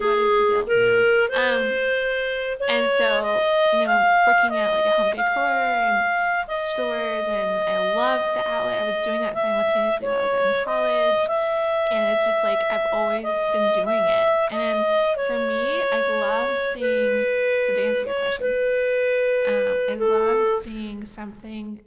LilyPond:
\new Staff \with { instrumentName = "clarinet" } { \time 4/4 \tempo 4 = 93 gis'4 ais'4 c''2 | cis''4 dis''4 f''4 dis''4 | f''2 dis''2~ | dis''2~ dis''8 e''4 cis''8~ |
cis''8 dis''4 e''2~ e''8~ | e''8 dis''4 e''4 dis''4 cis''8~ | cis''2 b'2 | cis''8 b'2~ b'8 a'4 | }